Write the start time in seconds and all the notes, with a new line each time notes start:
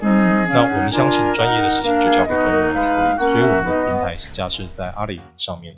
0.00 C4 D#4 G#4 D#5
0.45 C#4 F5
0.67 D#4 F#5
0.90 D4 F4 A#4 G#5
1.37 D#4 F#5
1.81 A#3 D4 F5
2.05 G#4
2.24 B3 D#4 F#4 D#5
2.50 A#3
2.73 G#3 B4 F5
3.15 A#3 C#4 F#4 F#5
3.40 E5
3.62 B3 D#4 D#5
3.86 B3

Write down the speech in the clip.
嗯嗯，那我们相信专业的事情就交给专业来处理，所以我们的平台是架设在阿里云上面。